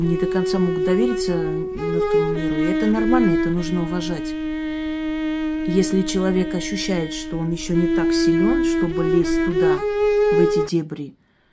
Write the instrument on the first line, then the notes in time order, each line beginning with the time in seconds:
viola
0.03 F#4
1.78 G#4
2.35 D#4
2.95 E4
3.58 D#4
7.73 E4
8.91 F#4
9.23 E4
9.51 F#4
9.77 G#4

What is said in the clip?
не до конца могут довериться мертвому миру. И это нормально, это нужно уважать. Если человек ощущает, что он еще не так силен, чтобы лезть туда, в эти дебри,